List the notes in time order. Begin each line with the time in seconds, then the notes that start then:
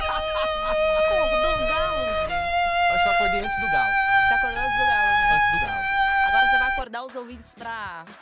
0.00 D#5
2.29 F5
3.43 G5
4.55 G#5
5.67 G5